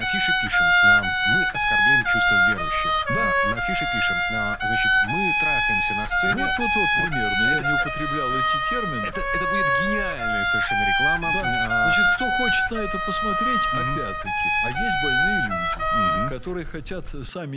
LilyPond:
\new Staff \with { instrumentName = "oboe" } { \time 4/4 \tempo 4 = 118 fis''4 f''4 fis''4 gis''4 | f''4 dis''4 cis''4 f''4~ | f''4 fis''4 gis''2 | f''8 fis''8 gis''4 fis''4 f''8 dis''8~ |
dis''2 cis''2 | f''4 g''4 gis''8 fis''8 f''4 | fis''4 dis''2. | gis''4 fis''4. e''8 dis''4 | }